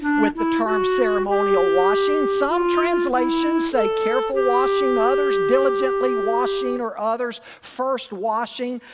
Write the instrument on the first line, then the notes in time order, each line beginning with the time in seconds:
clarinet
0.00 D4
0.35 E4
0.64 F#4
1.27 G4
2.49 F4
3.12 E4
3.71 A4
4.33 G4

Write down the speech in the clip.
with the term ceremonial washing. Some translations say careful washing, others diligently washing, or others first washing.